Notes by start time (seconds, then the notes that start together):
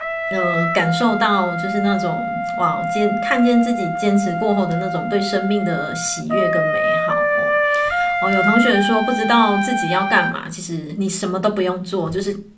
0.00 E5
0.79 F5
6.29 D#5
7.09 D5
7.90 F5
8.72 G5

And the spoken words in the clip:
呃，感受到就是那种哇，坚看见自己坚持过后的那种对生命的喜悦跟美好哦。哦，有同学说不知道自己要干嘛，其实你什么都不用做，就是